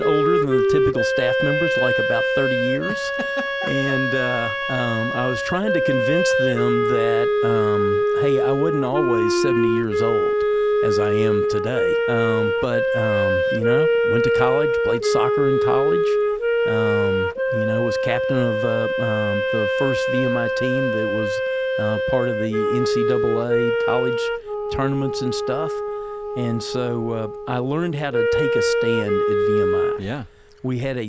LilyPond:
\new Staff \with { instrumentName = "clarinet" } { \time 4/4 \tempo 4 = 64 gis'8 g'8 c''2 cis''4~ | cis''2 c''4 gis'4~ | gis'4. f'4 gis'4.~ | gis'8 ais'4 c''4 ais'4. |
gis'4. ais'4 c''4.~ | c''1 | gis'4 ais'4 gis'2~ | gis'2 ais'4 gis'4 | }